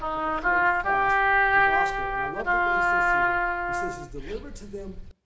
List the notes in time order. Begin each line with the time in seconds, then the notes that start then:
0.00 D#4
0.42 F4
0.83 G4
2.44 F4